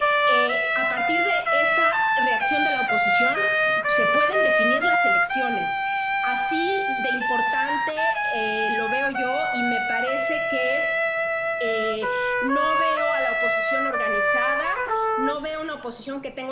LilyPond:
\new Staff \with { instrumentName = "trumpet" } { \time 4/4 \tempo 4 = 125 d''4 e''4 f''4 e''4 | a''4 g''4 f''4 dis''4 | d''4 dis''4 f''4 g''4~ | g''2. a''4 |
ais''8 a''8 gis''2 fis''4~ | fis''4 e''2.~ | e''4 b'4 cis''4 e''4~ | e''4 d''4. cis''16 b'16 a'4 | }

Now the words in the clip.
eh, a partir de esta reacción de la oposición se pueden definir las elecciones. Así de importante eh, lo veo yo y me parece que eh, no veo a la oposición organizada, no veo una oposición que tenga